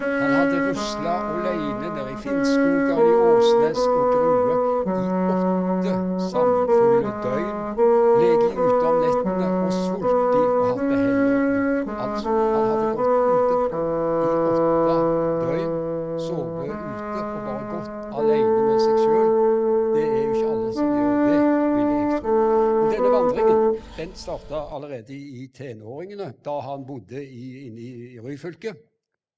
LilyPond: \new Staff \with { instrumentName = "bassoon" } { \time 4/4 \tempo 4 = 81 cis'4 gis2 cis'4 | ais4 b4. fis4.~ | fis8 b8 ais8 gis4 ais4 b8~ | b8 fis4 b4 cis'4. |
gis8 a4 b4 e4.~ | e2~ e8 gis4.~ | gis8 a2.~ a8 | d'2 a4 b8 a8 | }